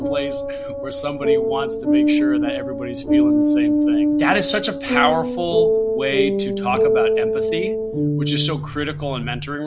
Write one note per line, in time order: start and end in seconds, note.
0.00 1.22 C#4
1.22 1.83 A3
1.84 2.43 D4
2.43 3.04 C#4
3.07 4.27 D4
4.27 4.88 C#4
4.88 5.49 B3
5.51 6.11 A3
6.11 6.72 G3
6.73 7.93 A3
7.93 8.54 D3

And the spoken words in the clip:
place where somebody wants to make sure that everybody's feeling the same thing. That is such a powerful way to talk about empathy, which is so critical in mentoring